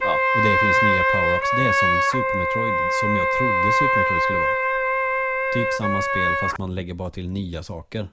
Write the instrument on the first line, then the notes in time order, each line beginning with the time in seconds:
trumpet
0.01 C5
1.41 C#5
2.12 C5
5.81 C#5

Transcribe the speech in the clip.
Ja. Och det finns nya power-ups. Det är som Super Metroid, som jag trodde Super Metroid skulle vara. Typ samma spel fast man lägger bara till nya saker.